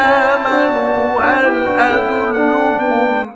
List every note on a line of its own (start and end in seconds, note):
0.00 0.48 C#4
0.00 0.47 E4
0.00 0.46 C#5
0.00 1.40 A5
0.48 0.71 D4
0.48 1.42 F#4
0.48 1.17 D5
0.71 0.95 C#4
0.95 1.18 B3
1.18 1.42 D4
1.18 1.41 C#5
1.41 1.65 E4
1.41 1.65 G4
1.41 1.88 B4
1.41 2.33 G5
1.65 1.88 D4
1.65 1.88 F#4
1.88 2.35 C#4
1.88 2.35 E4
1.88 2.80 A4
2.33 2.79 D4
2.33 3.25 D4
2.33 2.79 F#5
2.79 3.25 B3
2.79 3.25 B4
2.79 3.25 G5